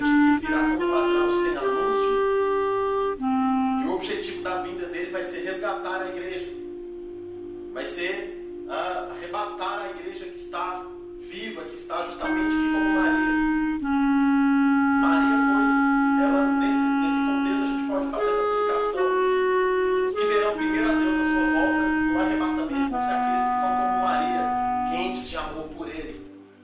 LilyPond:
\new Staff \with { instrumentName = "clarinet" } { \time 4/4 \tempo 4 = 76 d'8 dis'8 f'4 g'2 | c'4 f'2.~ | f'1~ | f'2.~ f'8 dis'8~ |
dis'4. cis'2~ cis'8~ | cis'2. gis'4 | fis'4. gis'8 dis'2~ | dis'8. cis'16 b2. | }